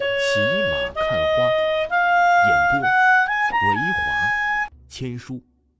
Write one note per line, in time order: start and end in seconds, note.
0.00 0.92 C#5
0.95 1.89 D#5
1.89 2.81 F5
2.81 3.27 F#5
3.27 3.50 G#5
3.51 3.74 A#5
3.74 4.67 G#5